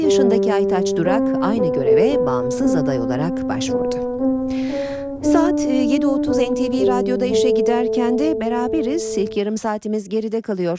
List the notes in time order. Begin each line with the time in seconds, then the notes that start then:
0.01 G3
1.03 C4
1.57 B3
1.83 A3
2.10 B3
2.63 C4
3.68 B3
4.19 C4
4.69 C#4
5.22 D4
6.28 B3
6.78 G3
7.29 A3